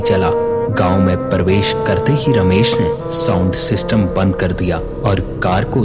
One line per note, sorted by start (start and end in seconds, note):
0.00 0.70 A#3
0.70 1.44 C4
1.48 2.22 A3
2.22 2.96 A#3
2.97 3.71 E3
3.71 4.45 F3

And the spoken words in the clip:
चला। गाँव में प्रवेश करते ही रमेश ने साउंड सिस्टम बंद कर दिया और कार को